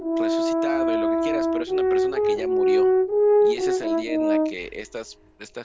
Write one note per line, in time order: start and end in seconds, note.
0.00 1.67 E4
1.67 2.13 F#4
2.13 2.36 G#4
2.37 3.08 F#4
3.08 3.55 G#4
3.57 3.81 F#4
3.81 4.05 E4
4.06 4.54 D#4